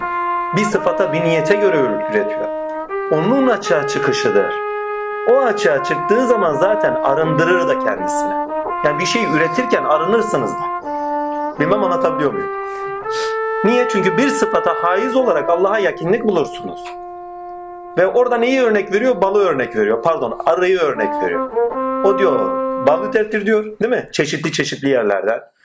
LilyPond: \new Staff \with { instrumentName = "trombone" } { \time 4/4 \tempo 4 = 83 f'4 dis'2. | g'4 gis'2. | f'4 dis'4 c'4 d'8. dis'16 | f'2. d'4 |
c'4 g'4 a'2~ | a'4 e'4 f'2~ | f'1~ | f'4 d'8 c'16 ais16 c'2 | }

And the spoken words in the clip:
Bir sıfata bir niyete göre üretiyor. Onun açığa çıkışıdır. O açığa çıktığı zaman zaten arındırır da kendisini. Yani bir şey üretirken arınırsınız da. Bilmem anlatabiliyor muyum? Niye? Çünkü bir sıfata haiz olarak Allah'a yakınlık bulursunuz. Ve orada neyi örnek veriyor? Balı örnek veriyor. Pardon arıyı örnek veriyor. O diyor bal üretir diyor değil mi? Çeşitli çeşitli yerlerden.